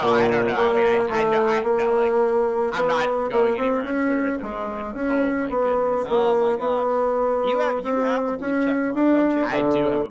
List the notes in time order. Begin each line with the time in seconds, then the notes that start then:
0.01 A#2
0.55 A#3
1.09 A3
1.63 A#3
2.75 B3
3.32 A#3
3.57 C4
3.83 C#4
4.42 G#3
4.94 C#4
5.49 B3
6.09 A#3
6.59 B3
7.83 C4
8.40 C#4
8.94 D4
9.50 D3